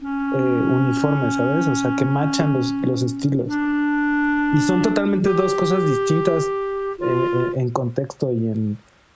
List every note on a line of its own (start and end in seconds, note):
0.00 3.46 C#4
3.46 5.21 D4
5.22 6.96 G4
6.98 7.55 F4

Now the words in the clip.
eh, uniforme, ¿sabes? O sea, que machan los, los estilos. Y son totalmente dos cosas distintas eh, eh, en contexto y en,